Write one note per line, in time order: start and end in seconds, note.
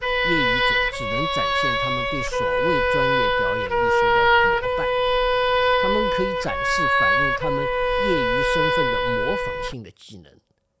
0.01 0.92 B4
0.92 2.30 C#5
2.31 3.69 B4
3.69 4.62 A#4
4.62 6.46 B4
6.46 7.38 C#5
7.40 9.70 B4